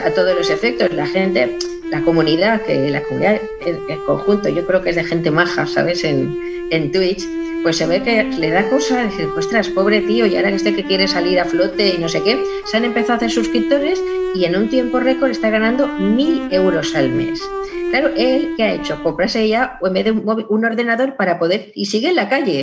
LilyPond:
\new Staff \with { instrumentName = "viola" } { \time 4/4 \tempo 4 = 100 a'8 g'8 f'2 e'4 | a'2 g'2 | f'1 | e'4 c'4 a'4 g'4 |
f'4. e'8 d'4 e'8 f'8 | g'4 gis'4 e'4 fis'4 | e'2 d'4 c'8 d'8 | e'4 g'8 f'8 e'4 d'4 | }